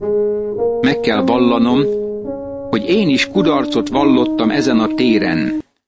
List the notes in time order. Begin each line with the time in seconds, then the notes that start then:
0.01 G#3
0.57 A#3
1.13 C4
1.68 G#3
2.24 C#4
3.34 D4
3.93 D#4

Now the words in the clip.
Meg kell vallanom, hogy én is kudarcot vallottam ezen a téren.